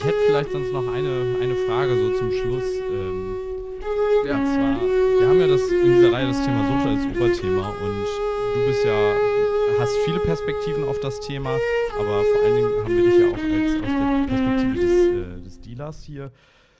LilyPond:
\new Staff \with { instrumentName = "viola" } { \time 4/4 \tempo 4 = 126 gis'4 fis'2.~ | fis'1 | gis'4 cis'4 fis'2 | f'4 cis'2 f'8 fis'8 |
gis'1~ | gis'1 | ais'4 gis'2 f'4 | dis'4 cis'4 c'4 f'4 | }